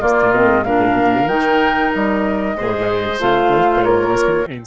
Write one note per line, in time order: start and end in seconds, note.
0.00 0.32 A#3
0.00 0.62 A#3
0.00 0.64 F4
0.00 0.31 D5
0.31 0.64 C4
0.31 0.63 D#5
0.62 1.26 A#2
0.62 1.28 D4
0.62 2.56 A#4
0.62 1.27 F5
1.26 1.90 D#3
1.26 2.56 D#4
1.26 1.91 G5
1.92 2.55 G3
1.92 3.20 D#5
2.55 3.18 G#3
2.55 3.19 G#4
2.55 3.83 C5
3.19 3.83 A3
3.19 4.46 F4
3.19 3.83 F5
3.83 4.46 A#3
3.83 4.46 A#4
3.83 4.46 C#5